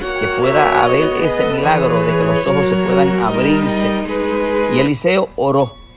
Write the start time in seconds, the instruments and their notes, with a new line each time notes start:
0.00 cello A#3, viola F#4, violin C#5 F#5
0.43 violin E5
0.84 cello B3, violin D#5
1.21 viola G#4, violin B4
1.41 viola A4
1.62 cello E3, viola G#4, violin C#5
2.45 cello F#3, viola F#4, violin A#4
3.26 cello G3, viola D#4, violin D#5
4.04 cello G#3, violin G#4 B4